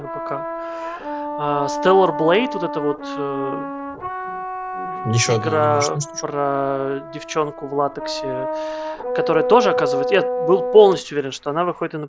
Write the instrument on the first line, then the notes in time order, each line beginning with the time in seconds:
trombone
0.00 E4
1.00 D4
2.98 C#4
4.00 F#4
6.00 E4
7.97 D#4
9.01 B3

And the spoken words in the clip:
на ПК. Uh, Stellar Blade, вот это вот uh, Еще игра про девчонку в латексе, которая тоже оказывается... Я был полностью уверен, что она выходит и на